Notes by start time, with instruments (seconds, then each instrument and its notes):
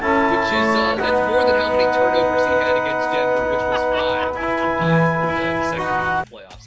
0.00 double bass C#4, trombone E4, saxophone A4, clarinet A5
0.50 double bass A3, saxophone C#5
0.97 double bass B3, trombone D#4, saxophone B4, clarinet F#5
4.34 trombone E4, double bass E4, clarinet G#5
4.79 double bass E3
5.27 double bass E4
5.77 double bass D#4, trombone F#4, clarinet F#5